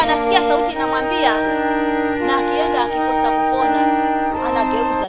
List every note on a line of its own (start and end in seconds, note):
0.00 0.72 A#3
0.00 0.72 D4
0.00 4.34 A#4
0.00 0.72 F5
0.72 2.16 D#4
0.72 1.45 D#4
0.72 2.18 G5
1.46 2.87 D4
2.16 2.88 F4
2.16 2.90 G#5
2.87 3.59 D#4
2.87 5.05 D#4
2.87 4.32 G5
3.59 4.31 D4
4.32 5.05 C4
4.32 5.05 C5
4.32 5.05 A5